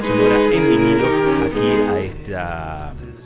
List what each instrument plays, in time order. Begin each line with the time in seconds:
0.00 cello G#3, viola D#4, violin G#4 B4
0.51 cello C#3, viola E4, violin A#4
0.98 cello D#3, viola D#4, violin G4
1.23 viola C#4
1.51 cello G#3, viola B3, violin D#4 G#4